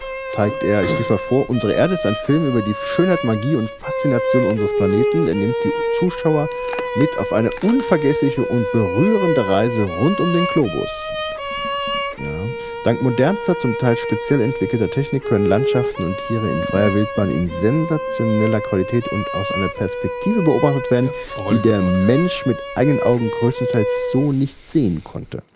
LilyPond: \new Staff \with { instrumentName = "violin" } { \time 4/4 \tempo 4 = 79 c''2 dis''4 cis''4~ | cis''4 c''4 gis'4 ais'4 | b'2 ais'4 b'4~ | b'4 cis''4 dis''4 cis''4 |
ais'1 | gis'4 cis''2 c''4~ | c''4 cis''4 b'2 | cis''2 b'8 ais'8 b'4 | }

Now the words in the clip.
zeigt er, ich lese mal vor, Unsere Erde ist ein Film über die Schönheit, Magie und Faszination unseres Planeten. Er nimmt die Zuschauer mit auf eine unvergessliche und berührende Reise rund um den Globus. Ja. Dank modernster, zum Teil speziell entwickelter Technik können Landschaften und Tiere in freier Wildbahn in sensationeller Qualität und aus einer Perspektive beobachtet werden, die der Podcast. Mensch mit eigenen Augen größtenteils so nicht sehen konnte.